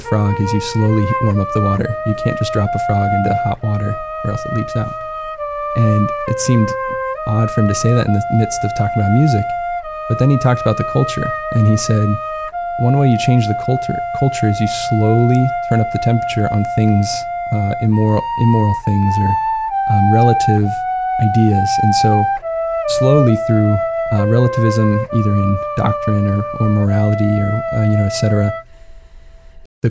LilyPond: \new Staff \with { instrumentName = "flute" } { \time 4/4 \tempo 4 = 67 ais'4 c''8 d''8 dis''4 f''4 | dis''2 d''4 c''4 | dis''4 f''2 dis''4~ | dis''2 f''2~ |
f''1 | ais''4 a''4 g''4 fis''4 | g''4 e''8 d''8 e''4 c''4 | d''2 e''2 | }